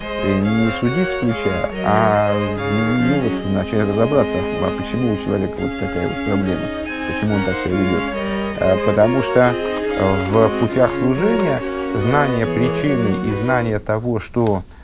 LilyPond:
<<
  \new Staff \with { instrumentName = "violin" } { \time 4/4 \tempo 4 = 140 dis''4 f''4 fis''4 f''4 | dis''2 f''4. dis''8~ | dis''1~ | dis''4 f''2 dis''4 |
gis''4 fis''4 f''4 dis''4~ | dis''4 cis''4 dis''4 f''4 | dis''4 cis''2. | dis''4 cis''2 b'4 | }
  \new Staff \with { instrumentName = "violin" } { \time 4/4 c''4 cis''2.~ | cis''4 c''4 cis''4 gis'4~ | gis'1~ | gis'1~ |
gis'4 ais'8 c''8 cis''2 | c''4 ais'4 gis'2 | fis'4 f'4 ais'4 fis'4~ | fis'4 gis'4 fis'2 | }
  \new Staff \with { instrumentName = "viola" } { \time 4/4 gis'2 fis'4 gis'4 | ais'4 gis'2 cis'4 | c'1~ | c'4 cis'2 dis'4~ |
dis'4 cis'8 dis'8 f'8 cis'8 ais'4 | gis'4 f'8 fis'8 f'8 dis'4 cis'8~ | cis'8 c'8 cis'4 fis'4 cis'4 | b4. ais16 gis16 ais4 dis'4 | }
  \new Staff \with { instrumentName = "cello" } { \time 4/4 gis4 cis'8 c'8 ais4 gis4 | fis4 gis4 cis8 dis8 f8 fis8 | gis1~ | gis4 cis'2. |
c'4 ais4 gis4 g4 | gis4 ais4 c'4 cis'4 | gis4 cis4 fis8 gis8 ais4 | b4 e4 fis4 b,4 | }
>>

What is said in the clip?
э, не судить с плеча, а ну вот начать разобраться, а почему у человека вот такая вот проблема, почему он так себя ведет. Э, потому что в путях служения знание причины и знание того, что